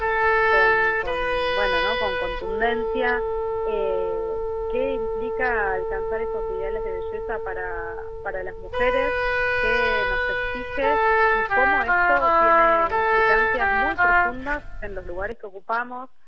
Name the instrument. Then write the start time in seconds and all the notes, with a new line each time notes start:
oboe
0.00 A4
1.06 B4
2.42 A4
8.72 B4
10.82 A4
11.49 G4
11.86 F4
12.20 E4
12.90 A4
13.59 G4
13.97 F4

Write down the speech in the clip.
con, con bueno, ¿no? Con contundencia eh, qué implica alcanzar esos ideales de belleza para, para las mujeres, qué nos exige y cómo esto tiene implicancias muy profundas en los lugares que ocupamos,